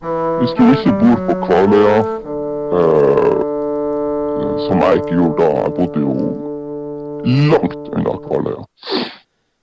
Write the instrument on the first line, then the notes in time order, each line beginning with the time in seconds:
bassoon
0.02 E3
0.55 A3
0.83 G3
1.11 F#3
1.63 A3
2.23 D3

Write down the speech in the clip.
Hvis du ikke bor på Kvaløya, uh, som jeg ikke gjorde da, jeg bodde jo langt unna Kvaløya.